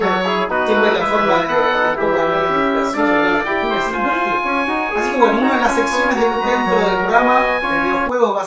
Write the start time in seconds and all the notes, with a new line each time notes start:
0.00 F#3 F#4 A4 C#5
0.25 E4 G#4
0.48 B3 D#4 F#4 B4
0.75 A3
0.99 G#3 E4 B4 E5
1.21 E3
1.46 B3 A4 F#5
1.73 D#4
1.95 E3 E4 G4 E5
2.48 C#4
2.93 D4 A4 D5 F5
3.44 E4 G4 G5
3.69 C5
3.91 F4 G#5
4.44 C#4 C#5
4.66 D#4 F#4
4.90 F4 G#4
5.17 C#4 F4
5.41 D#4 F#4 A#5
5.63 C#4 F4 G#5
5.90 B3
6.14 A#3 F#4 A#5
6.39 G#3 B4
6.64 F#3 C#5
6.87 A#4
7.10 B3 D#5 G#5
7.61 C#4 F4 C#5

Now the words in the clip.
Que siempre la forma de, de un poco ganar la inflación, sobre todo en Argentina, es Ujú. invertir. Así que bueno, una de las secciones del- dentro del programa de videojuegos va a